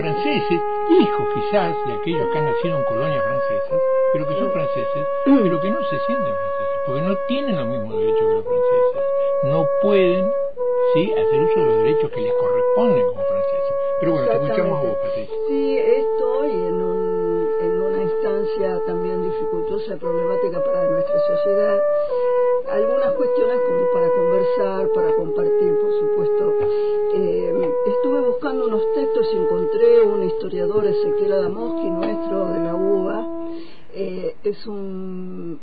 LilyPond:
\new Staff \with { instrumentName = "horn" } { \time 4/4 \tempo 4 = 57 gis'2 ais'8 cis''4 c''8 | cis''2.~ cis''8 a'8 | b'8 cis''4. b'8 a'4 b'8~ | b'8 cis''2 a'4.~ |
a'2. b'8 cis''8 | d''4 b'8 cis''8 b'4. a'8 | gis'2 b'4 a'4~ | a'4 gis'4 e'2 | }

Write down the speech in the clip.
franceses, hijos quizás de aquellos que han nacido en colonias francesas, pero que son franceses, pero que no se sienten franceses, porque no tienen los mismos derechos que los franceses. No pueden sí hacer uso de los derechos que les corresponden como franceses. Pero bueno, te escuchamos a vos. Patricia. Sí, estoy en, un, en una instancia también dificultosa, problemática para nuestra sociedad. Algunas cuestiones como para conversar, para compartir, por supuesto. Eh, estuve buscando unos textos y encontré un historiador, Ezequiel Adamoski, nuestro de la UBA, eh, es un